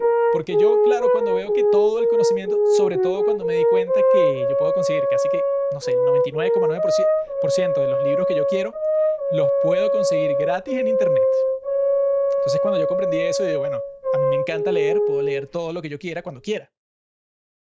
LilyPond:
\new Staff \with { instrumentName = "horn" } { \time 4/4 \tempo 4 = 124 ais'4 gis'4 b'8 ais'8 gis'4 | ais'4 gis'4 fis'8 gis'8 ais'4 | c''4 cis''2. | b'4 ais'4 dis''4 cis''4~ |
cis''2 dis''4 cis''4~ | cis''2 c''2 | cis''1~ | cis''4 c''4 gis'2 | }